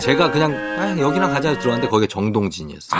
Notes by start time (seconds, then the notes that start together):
0.00 A#3 C#4 A#4 G5
0.47 G#3 D#4 C5 G#5
0.96 C#4 G#4 F5
1.43 F#3 A#3 C#5 A#5